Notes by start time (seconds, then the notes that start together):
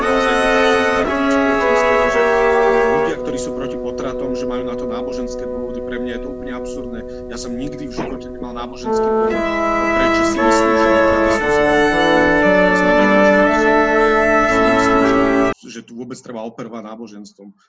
0.00 C4 A4 D#5 F#5
1.04 C#4 G#4 C#5 E5
1.58 B3
2.09 A#3 G4
3.10 B3 F#4 B4 D#5
8.83 A3
9.29 G#3 E4 E5
10.36 A3 A4 C#5
10.89 G#3
11.39 D3 D4 F#5
11.90 E3
12.42 F#3 D5
12.95 G3
13.46 A3 E5
14.48 A2 C#4
15.03 G4